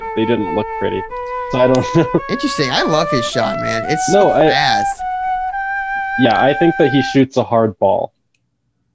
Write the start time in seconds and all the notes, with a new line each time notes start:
0.00 A4
1.09 B4
2.17 C#5
2.75 D5
3.32 E5
3.83 F#5
4.39 G5
4.96 F#5
5.51 G5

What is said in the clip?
they didn't look pretty. So I don't know. Interesting. I love his shot, man. It's so No, I- fast. yeah, I think that he shoots a hard ball.